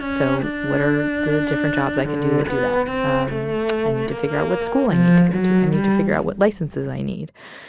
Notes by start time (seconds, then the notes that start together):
0.00 C#4
0.42 D4
2.04 D3
2.48 B3
2.86 C4
3.30 A3
4.09 A#3
4.90 F3
5.33 F#3
5.73 G3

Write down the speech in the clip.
So, what are the different jobs I can do that do that? Um, I need to figure out what school I need to go to. I need to figure out what licenses I need.